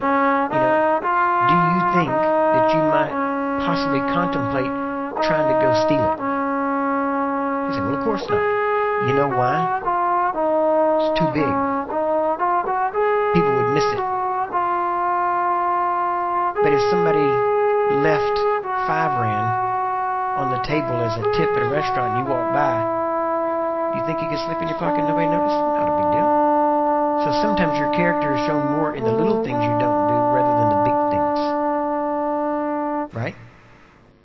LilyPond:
\new Staff \with { instrumentName = "trombone" } { \time 4/4 \tempo 4 = 58 cis'8 dis'8 f'4 dis'4 cis'4~ | cis'4 dis'4 cis'2 | gis'4 fis'8 f'8 dis'4 cis'8 dis'8 | f'16 fis'16 gis'4 fis'8 f'2 |
gis'2 fis'2 | e'8 gis'8 fis'8 e'2~ e'8 | d'1 | a8 d'2.~ d'8 | }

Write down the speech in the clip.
You know, do you think that you might possibly contemplate trying to go steal it? He said, Well, of course not. You know why? It's too big. people would miss it. But if somebody left five rand on the table as a tip at a restaurant and you walk by, do you think you could slip in your pocket and nobody notice? Not a big deal. So sometimes your character is shown more in the little things you don't do rather than the big things. Right?